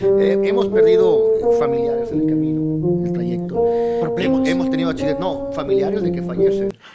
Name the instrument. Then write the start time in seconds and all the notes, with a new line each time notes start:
tuba
0.00 G3
0.70 A3
1.41 A#3
2.11 D#3
2.81 F3
3.53 A#3
4.23 C4
4.99 C#4
5.67 G3
6.00 F3
6.37 G3